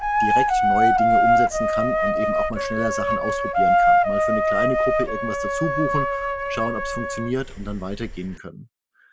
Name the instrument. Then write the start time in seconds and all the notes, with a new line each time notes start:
flute
0.00 G#5
0.49 F#5
0.98 F5
1.50 D#5
2.54 C#5
3.53 F5
4.04 D#5
5.06 C#5